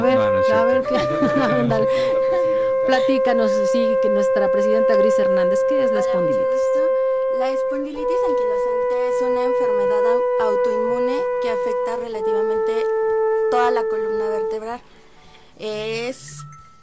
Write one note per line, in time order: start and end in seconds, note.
0.00 0.83 C5
0.84 1.67 D5
1.68 7.93 C5
7.94 12.11 B4
12.12 14.62 A4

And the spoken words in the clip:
ver, a ver, ¿qué? Platícanos, sí, que nuestra presidenta Gris Hernández, ¿qué es la espondilitis? La espondilitis anquilosante es una enfermedad autoinmune que afecta relativamente toda la columna vertebral. Es